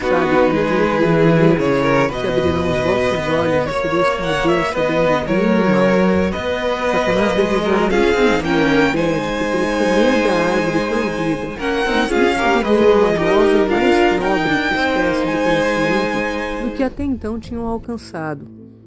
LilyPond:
<<
  \new Staff \with { instrumentName = "violin" } { \time 4/4 \tempo 4 = 114 b'2. cis''4 | dis''2. cis''4 | fis''8 e''8 dis''4 cis''2 | dis''2. f''4 |
g''4 gis''2.~ | gis''2 fis''4 f''4 | dis''2 f''4 g''4~ | g''4 gis''2. | }
  \new Staff \with { instrumentName = "violin" } { \time 4/4 fis'4 gis'2~ gis'8 ais'8 | b'2. cis''4~ | cis''4 b'4 ais'2 | b'2~ b'8 ais'8 gis'4 |
ais'4 c''2.~ | c''2 ais'4 gis'8 ais'8 | b'4 ais'2. | c''1 | }
  \new Staff \with { instrumentName = "viola" } { \time 4/4 dis'2 e'2 | fis'1~ | fis'1~ | fis'2 gis'8 fis'8 f'8 dis'8 |
cis'4 dis'2.~ | dis'2 cis'8 dis'8 f'8 g'8 | gis'4 g'4 f'4 dis'4~ | dis'1 | }
  \new Staff \with { instrumentName = "cello" } { \time 4/4 b4 gis4 e4 cis4 | b,2 b4 ais4~ | ais4 b4 fis2 | b4. ais8 gis4 cis'8 c'8 |
ais4 gis2.~ | gis2 ais8 c'8 cis'4 | gis4 dis'4 d'4 dis'8 d'8 | c'8 ais8 gis2. | }
>>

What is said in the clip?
sabe que no dia em que dele comerdes, se abrirão os vossos olhos e sereis como Deus, sabendo o bem e o mal. Satanás desejava infundir a ideia de que, pelo comer da árvore proibida, eles receberiam uma nova e mais nobre espécie de conhecimento do que até então tinham alcançado.